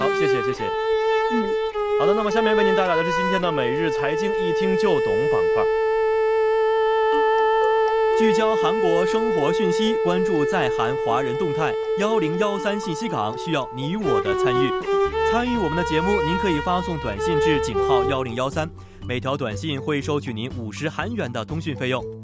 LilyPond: \new Staff \with { instrumentName = "violin" } { \time 4/4 \tempo 4 = 105 g'4 a'2 gis'4 | a'4 b'4 a'2~ | a'1~ | a'1~ |
a'1~ | a'1~ | a'8 g'8 fis'4 g'8 a'8 ais'4~ | ais'2 a'4 g'4 | }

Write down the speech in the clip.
好，谢谢，谢谢。嗯，好的，那么下面为您带来的是今天的每日财经一听就懂板块。聚焦韩国生活讯息，关注在韩华人动态。幺零幺三信息港需要你我的参与。参与我们的节目，您可以发送短信至井号幺零幺三，每条短信会收取您五十韩元的通讯费用。